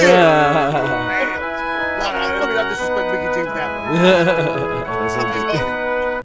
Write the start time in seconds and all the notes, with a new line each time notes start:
0.00 C#4 G#4 C#5 E5
0.70 D#4 F#4 B4 F#5
1.40 E4 G#5
1.77 D#4
2.08 C#4 F#4 A#4 F#5
2.76 B3 D#4 B4
3.44 G#3 E4 G#5
3.84 A4
4.15 E3 B4
4.53 G#4
4.84 A3 C#5 F#5
5.52 B3 D#4 B4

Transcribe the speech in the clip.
Yeah. Damn. Nah, nah, let me not disrespect Mickie James that much. That's so That's deep.